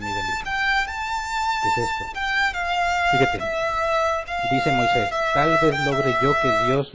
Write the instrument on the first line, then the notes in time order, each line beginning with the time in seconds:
violin
0.00 A5
0.45 G5
0.87 A5
2.14 G5
2.53 F5
3.39 E5
4.27 F5
5.11 E5
5.72 G5
5.91 E5